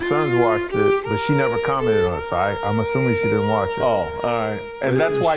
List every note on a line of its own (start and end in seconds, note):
0.00 0.69 F4
0.70 1.04 G4
1.04 1.74 A#4
1.79 2.12 A4
2.12 4.93 A#4
4.93 5.28 G#4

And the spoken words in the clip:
sons watched it, but she never commented on it. So I, am assuming she didn't watch it. Oh, all right. And that's why